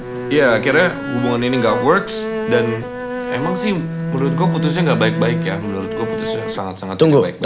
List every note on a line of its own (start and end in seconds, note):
0.00 0.91 B2
0.91 1.38 C#4
1.41 1.87 B3
1.87 2.80 A3
2.80 3.74 B3
3.76 5.62 E3
5.62 6.55 A3